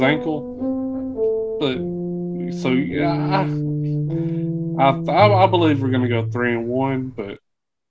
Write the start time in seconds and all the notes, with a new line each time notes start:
0.00 B3
0.59 C4
1.14 A3
1.74 F3
2.92 D3
4.07 E3
5.18 A2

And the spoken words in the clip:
ankle. But so yeah, I I, I believe we're going to go three and one, but